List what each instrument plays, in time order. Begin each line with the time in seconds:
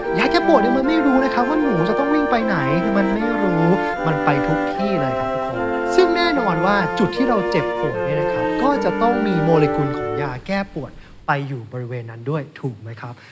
0.00 bassoon A#3, cello E4, flute G4, clarinet G5
0.41 bassoon G3
0.82 bassoon A3, cello F4, flute C5, clarinet F5
1.20 clarinet G5
1.59 bassoon A#3, flute D5
2.39 bassoon C4, cello E4, flute C5
2.80 flute A#4
3.16 bassoon D4, cello F4, flute A4, clarinet F5
3.94 bassoon B3, cello D4, flute G4
4.75 bassoon C4, cello C4, clarinet E5
5.52 bassoon A3, flute F4, clarinet F5
6.33 bassoon F3, cello F4, flute A4
7.13 bassoon A#3, flute A#4, clarinet D5
7.90 bassoon F3, flute A4, clarinet C5
8.30 cello D#4
8.71 bassoon G3, cello D4, clarinet A#4
9.10 flute G4
9.49 bassoon D3, clarinet A4
9.88 flute F#4